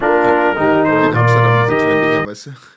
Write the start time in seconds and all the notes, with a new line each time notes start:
0.00 A#3 D4 F4 A#4
0.56 D#3 D#4 G4
0.84 A4 C5
1.12 A#2 F4 A#4 D5
1.67 D#3 G4 D#5